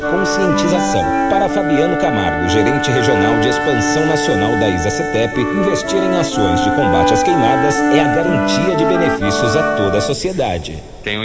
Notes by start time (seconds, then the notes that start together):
0.00 D3 D4 F#4 D5
0.48 G3 B4
0.74 G5
0.98 C#4 E4 A4
1.45 D4 F#5
2.43 D3
5.31 D4 F#4 D5
5.81 C#4 E4 E5
6.29 C4 D4 F#5
6.77 B3 B4 G5
7.26 C#4 E4 A4
7.72 D4 F#5
8.20 G3 B4 E5
8.71 A3 C#4 A4
8.93 G4
9.19 D3 A3 F#4 D5